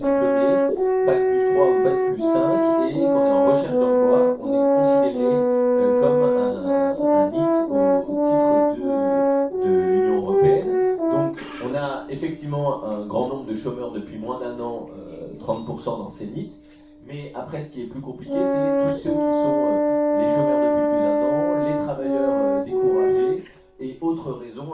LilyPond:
\new Staff \with { instrumentName = "horn" } { \time 4/4 \tempo 4 = 82 cis'4 fis'2 e'4 | cis'4 b4 cis'4 b4~ | b4 cis'8 d'8 e'8 cis'8 d'4 | cis'4 fis'4 g'8 fis'8 e'8 d'8~ |
d'1~ | d'1~ | d'4 cis'4 d'2~ | d'2 cis'4 fis'4 | }